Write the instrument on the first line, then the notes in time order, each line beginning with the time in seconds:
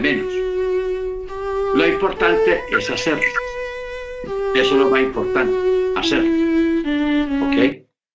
viola
0.00 F#4
1.28 G4
2.17 A4
2.58 B4
4.26 G4
5.14 F#4
6.02 E4
6.84 D4
7.27 C#4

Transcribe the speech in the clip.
menos. Lo importante es hacerlo. Eso es lo más importante, hacerlo. ¿Ok?